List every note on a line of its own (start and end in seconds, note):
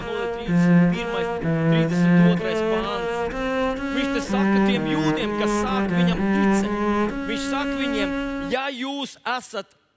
0.00 0.46 A#3
0.47 0.94 F3
0.94 1.41 A#3
1.43 1.90 E3
1.90 2.37 F3
2.38 2.84 A3
2.84 3.31 A#3
3.31 3.77 C4
3.77 4.24 C#4
4.28 4.74 G3
4.74 5.21 D#3
5.21 5.68 G#3
5.68 5.89 G3
5.89 6.12 F3
6.18 6.63 G3
6.63 7.09 G#3
7.09 8.51 C#4